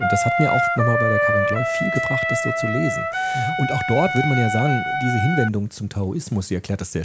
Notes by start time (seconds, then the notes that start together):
0.00 F5
0.78 D5
1.55 E5
3.13 F#5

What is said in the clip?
Und das hat mir auch nochmal bei der Karin Gloy viel gebracht, das so zu lesen. Und auch dort würde man ja sagen, diese Hinwendung zum Taoismus, sie erklärt das sehr